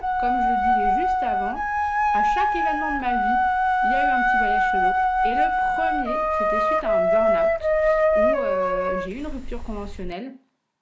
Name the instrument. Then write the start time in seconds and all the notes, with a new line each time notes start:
flute
0.00 F#5
1.52 G#5
3.02 F#5
6.05 D#5
6.83 E5
7.60 D#5
8.33 C#5